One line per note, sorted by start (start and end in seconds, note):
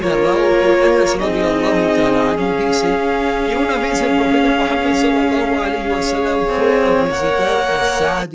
0.00 1.21 A#3
0.00 1.18 F4
0.00 1.19 A#4
0.00 1.18 C#5
1.19 2.36 C4
1.19 2.37 D#4
1.19 5.89 G#4
1.19 2.37 D#5
2.36 6.48 C#4
2.36 5.90 C#4
2.36 7.09 F5
5.89 7.08 G#4
5.89 8.23 C#5
6.48 7.07 C4
7.07 8.23 A#3
7.07 8.23 A#4
7.07 8.23 F#5